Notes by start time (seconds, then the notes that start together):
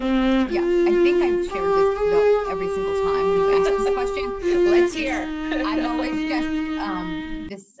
0.00 C4
0.49 F4
1.50 G4
1.96 G#4
2.45 G4
4.42 F4
4.91 D#4